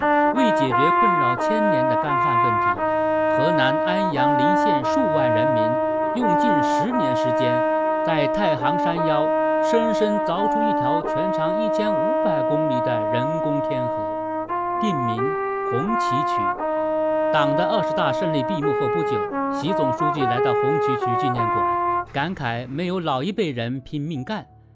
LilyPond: \new Staff \with { instrumentName = "trombone" } { \time 4/4 \tempo 4 = 87 d'8 dis'8 f'4 dis'4 f'4 | dis'2 d'4 dis'4~ | dis'4 d'4 dis'2~ | dis'8 d'8 dis'2 d'4 |
dis'1~ | dis'4 f'4 g'4 f'4 | dis'2. gis'4 | cis'8 dis'8 f'16 fis'16 gis'4 fis'8 f'4 | }